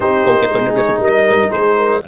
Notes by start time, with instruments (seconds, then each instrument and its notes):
0.00 tuba C4, trombone D#4, horn G4, trumpet C5
0.25 tuba A#3
0.48 tuba G#3, horn G#4
0.75 trumpet C#5
0.99 tuba G3, horn A#4, trumpet D#5
1.50 tuba G#3, horn G#4, trumpet C5
1.76 horn A#4